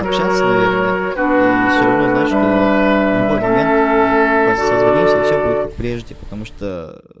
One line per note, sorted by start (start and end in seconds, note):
0.00 1.13 F#3
0.00 1.16 F#4
0.00 1.15 A#4
0.00 1.15 C#5
1.15 1.72 B3
1.15 3.42 D4
1.15 2.29 F#4
1.15 2.28 B4
1.74 2.29 A3
2.29 3.42 G3
2.29 3.41 B4
2.29 4.55 E5
3.41 4.55 A3
3.41 4.55 C#4
3.41 5.67 A4
4.56 5.70 D3
4.56 5.69 F#4
4.56 5.69 D5